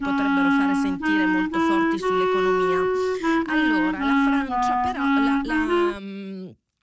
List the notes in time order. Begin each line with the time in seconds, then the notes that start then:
0.00 C#4
0.99 D#4
1.50 E4
1.99 F#4
3.20 E4
3.45 D#4
3.96 C#4
4.46 B3
4.95 C#4
5.45 D#4
5.66 F4